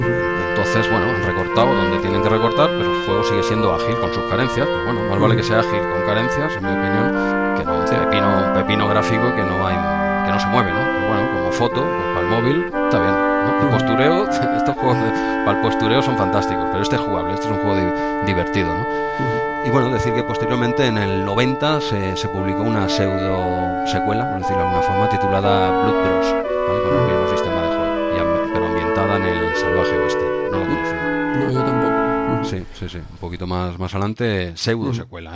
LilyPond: <<
  \new Staff \with { instrumentName = "flute" } { \time 4/4 \tempo 4 = 59 c''2. d''4~ | d''8 c''2 ais'4 c''8~ | c''8 d''2 c''4.~ | c''8 d''4 e''8 f''8 g''4.~ |
g''8 fis''2.~ fis''8~ | fis''2~ fis''8 e''8 fis''4 | g''4 fis''8 e''8 d''4 e''8 d''8 | cis''4 b'2 a'4 | }
  \new Staff \with { instrumentName = "oboe" } { \time 4/4 a'4. ais'8 c''4. ais'8~ | ais'4. a'4 g'8 f'8 e'8~ | e'8 a'4 g'2 a'8~ | a'8 g'2 a'4.~ |
a'1~ | a'1 | b'4 cis''4 b'2 | a'2 gis'4 e'4 | }
  \new Staff \with { instrumentName = "clarinet" } { \time 4/4 f'1~ | f'2~ f'8 d'4 c'8~ | c'4. b4 e'4 f'8~ | f'8 d'4 c'8 d'8 e'4.~ |
e'8 d'2.~ d'8~ | d'1~ | d'4 cis'4 fis'4 e'4~ | e'4 fis'4 e'8 d'8 cis'4 | }
  \new Staff \with { instrumentName = "bassoon" } { \time 4/4 f4. g8 a8 f8 ais8 ais,8~ | ais,8 f2 g4 a8 | g8 f4 g4 c4 f8~ | f8 b4 c'4 cis'4.~ |
cis'8 d'2 d4.~ | d2 d'4 cis'4 | b4 ais4 b8 a8 gis4 | a4 d4 e4 a,4 | }
>>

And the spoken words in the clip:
Entonces, bueno, han recortado donde tienen que recortar, pero el juego sigue siendo ágil con sus carencias, pero bueno, más vale que sea ágil con carencias, en mi opinión, que no un pepino un pepino gráfico que no hay que no se mueve no que bueno como foto pues para el móvil está bien no de postureo estos juegos para el postureo son fantásticos pero este es jugable este es un juego divertido no y bueno decir que posteriormente en el 90 se, se publicó una pseudo secuela por decirlo de alguna forma titulada Blood Bros ¿vale? Con el mismo sistema de juego, y pero ambientada en el salvaje oeste. No lo conocía. No, yo tampoco. Sí, sí, sí. Un poquito más, más adelante, pseudo secuela.